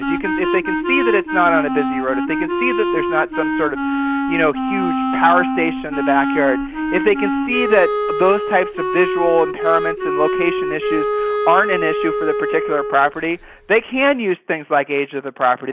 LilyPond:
\new Staff \with { instrumentName = "clarinet" } { \time 4/4 \tempo 4 = 146 cis'8 dis'8 f'8 dis'8 f'4 dis'8 cis'8 | c'4 cis'8 dis'8 f'2 | dis'4 cis'2 c'4~ | c'2~ c'16 cis'4.~ cis'16~ |
cis'16 dis'4 cis'4 gis'4.~ gis'16~ | gis'4~ gis'16 fis'2 gis'8.~ | gis'16 fis'2 gis'4.~ gis'16~ | gis'1 | }